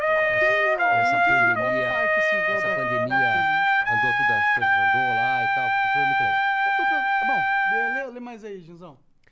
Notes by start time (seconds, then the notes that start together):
0.00 D#5
0.78 F5
1.55 D#5
3.09 G5
3.85 G#5
4.60 G5